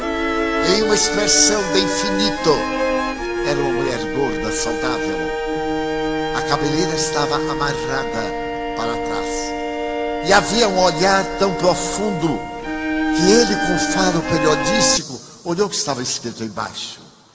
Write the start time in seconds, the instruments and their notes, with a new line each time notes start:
0.00 cello C#4, viola E4, violin A4 E5
0.78 viola D4, cello D4, violin F#5
1.56 violin B4 G#5
2.35 cello C4, viola D#4, violin C5
3.15 cello A#3, viola F4, violin A#4
3.94 viola D#4, cello D#4, violin G5
5.54 cello D#3
7.88 cello A#3, viola D4, violin F5
12.63 viola D#4, cello D#4, violin G5
13.41 cello D4
14.21 cello C4, violin C5 G#5